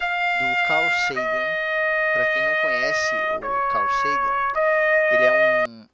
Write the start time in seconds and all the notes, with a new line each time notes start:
0.00 F5
1.15 D#5
3.42 C#5
4.54 D#5